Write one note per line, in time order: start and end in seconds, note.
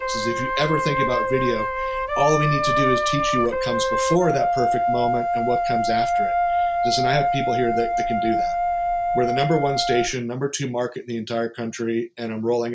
0.00 2.07 C5
2.07 3.47 D5
3.50 4.17 C5
4.17 10.10 F5